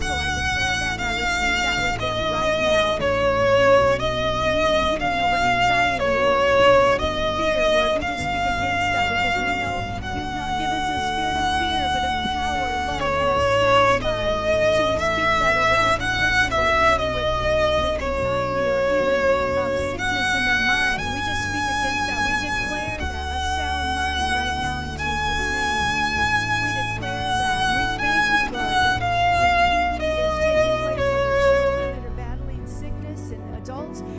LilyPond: \new Staff \with { instrumentName = "violin" } { \time 4/4 \tempo 4 = 60 fis''4 f''4 dis''4 cis''4 | dis''4 f''4 cis''4 dis''4 | f''2 fis''2~ | fis''4 cis''4 dis''4 e''4 |
fis''8 e''8 dis''4 cis''2 | fis''4 gis''2 fis''4~ | fis''4 gis''2 fis''4 | gis''8 fis''8 f''4 dis''4 cis''4 | }